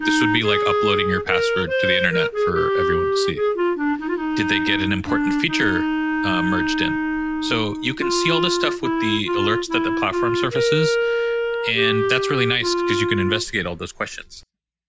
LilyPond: \new Staff \with { instrumentName = "clarinet" } { \time 4/4 \tempo 4 = 143 dis'4 gis'2 ais'4 | c''4 ais'8 gis'8 g'2 | gis'8 f'8 d'8 dis'16 f'16 dis'2 | d'4 dis'2.~ |
dis'2. f'4~ | f'4 e'4 f'4 e'4 | f'4 ais'2. | g'2 f'2 | }